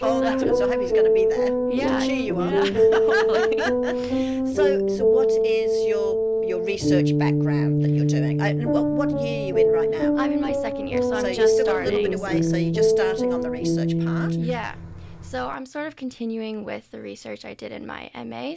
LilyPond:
\new Staff \with { instrumentName = "tuba" } { \time 4/4 \tempo 4 = 132 c'4 b4 a4 b4 | c'4 f8 g8 a2 | b4 c'4 g4 a4~ | a2. d4~ |
d2. d'4 | cis'4 a4 d'4 cis'4 | b4 a4 gis8 fis8 e4 | a4 b4 e2 | }